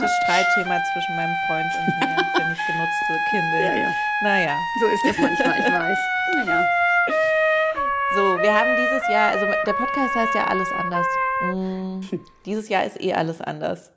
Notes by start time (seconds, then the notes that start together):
0.00 F5
0.65 G5
2.56 G#5
4.47 A#5
5.16 G#5
5.81 F#5
6.46 F5
7.09 D#5
7.75 C#5
8.35 D#5
9.01 F5
9.33 D#5
9.66 C#5
10.92 C5